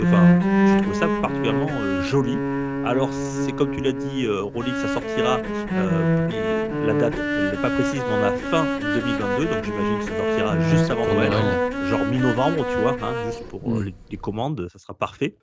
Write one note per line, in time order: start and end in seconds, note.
0.01 0.41 F3
0.41 0.83 G3
0.84 1.26 G#3
1.26 1.68 C#3
1.70 2.11 C#4
2.11 4.60 C#3
4.60 5.02 C#4
5.02 5.44 A3
5.46 5.67 G#3
5.70 5.88 F#3
5.88 6.30 E3
6.31 6.70 A3
6.70 7.12 D3
7.16 7.54 D4
7.54 7.96 C#4
7.96 8.38 B3
8.42 8.81 C#4
8.81 9.00 D4
9.00 9.21 C#4
9.21 9.42 B3
9.42 9.63 A3
9.64 10.06 G#3
10.09 10.49 A3
10.49 10.89 E3
10.89 11.31 A3
11.34 11.72 B3
11.72 12.14 C#4
12.19 12.37 D4
12.37 12.58 C#4
12.58 12.98 B3
12.98 13.40 A#3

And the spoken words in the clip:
Enfin, je trouvais ça particulièrement euh, joli. Alors, c'est comme tu l'as dit, euh, Rolling, ça sortira. euh, la date, elle n'est pas précise, mais on a fin 2022, donc j'imagine que ça sortira juste avant Noël, Noël. hein, genre mi-novembre, tu vois, hein, juste pour euh, Mm. les, les commandes, ça sera parfait.